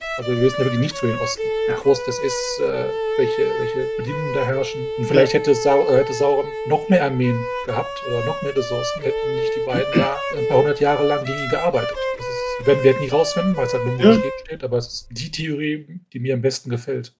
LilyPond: \new Staff \with { instrumentName = "violin" } { \time 4/4 \tempo 4 = 133 e''8 d''4. cis''4 a'4 | b'2 a'2~ | a'4 b'4 a'2~ | a'1 |
b'4 cis''2 d''4 | a'4. d''4 cis''8 a'4 | d''4 e''4 d''8 c''8 b'4 | c''4 d''4 b'4 c''4 | }